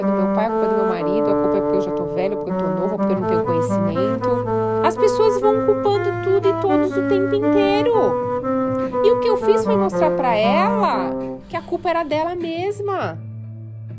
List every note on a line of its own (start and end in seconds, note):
0.00 0.46 G3
0.46 0.96 A3
0.98 2.46 D3
2.48 2.96 F#3
2.96 3.20 G3
3.20 3.43 A3
3.43 3.67 B3
3.67 3.92 G3
3.94 4.19 C4
4.20 4.44 B3
4.44 4.94 A3
4.95 5.40 B3
5.40 5.90 C4
5.93 6.42 F4
6.42 6.67 E4
6.67 6.89 D4
6.89 7.38 C#4
7.41 7.90 D4
7.92 8.41 B3
8.41 8.90 C4
8.90 9.39 B3
9.40 9.64 A3
9.64 9.89 G3
9.91 10.40 F3
10.41 10.89 G3
10.89 11.38 C3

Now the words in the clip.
é do meu pai, a culpa é do meu marido, a culpa é porque eu já tô velha, porque eu tô novo, porque eu não tenho conhecimento. As pessoas vão culpando tudo e todos o tempo inteiro. E o que eu fiz foi mostrar para ela que a culpa era dela mesma